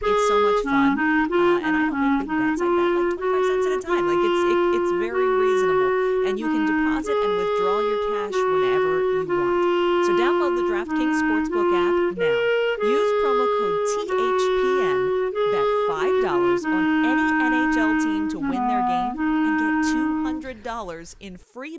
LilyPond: \new Staff \with { instrumentName = "clarinet" } { \time 4/4 \tempo 4 = 94 gis'4 cis'8 dis'8 f'8 dis'8 cis'8 dis'8 | f'4 fis'4 f'2 | fis'2 dis'4 gis'4~ | gis'4 fis'4. f'4.~ |
f'4 dis'4 f'4 ais'4 | gis'2 fis'2 | gis'4 fis'8 f'8 dis'2~ | dis'8. cis'16 b4 dis'2 | }